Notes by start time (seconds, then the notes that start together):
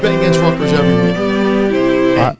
0.00 E3 C4 G4 C5
0.58 F3 A4 D5
1.14 G3 B3 G4
1.69 C3 E4 C5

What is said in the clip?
bet against Rutgers every week. And,